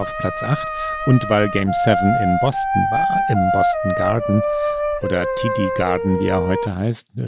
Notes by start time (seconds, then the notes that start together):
0.00 D#5
1.66 F5
2.51 G5
3.34 F5
3.72 D#5
4.17 D5
5.01 C5
5.84 A#4